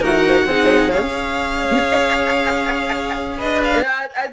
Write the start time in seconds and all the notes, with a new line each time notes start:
0.00 D#4 F#4 A#4 F#5
0.45 C4 D#4 G#4
0.90 C#4 G#4 C#5 F5
3.37 D4 B4 D#5
3.64 F5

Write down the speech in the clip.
so, didn't make the payments? I, I,